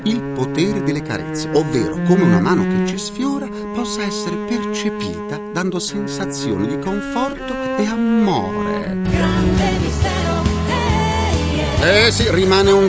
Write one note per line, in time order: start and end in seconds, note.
0.00 0.97 C#3
0.97 1.94 D#3
1.94 2.44 F3
2.45 2.92 F#3
2.92 5.87 G#3
5.87 6.86 C#3
6.87 7.36 C#4
7.39 7.88 C4
7.88 8.34 A#3
8.34 8.83 G#3
8.85 9.82 F#3
9.82 11.79 G#3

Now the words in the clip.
il potere delle carezze, ovvero come una mano che ci sfiora possa essere percepita dando sensazioni di conforto e amore. Eh sì, rimane un